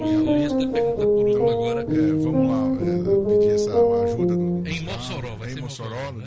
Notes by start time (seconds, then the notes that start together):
0.00 D#4
0.26 D4
0.49 C4
0.73 A#3
0.96 G#3
1.39 A#3
1.87 D#3
2.32 C4
2.80 F3
3.05 G3
3.23 G#3
3.73 A#3
4.17 F3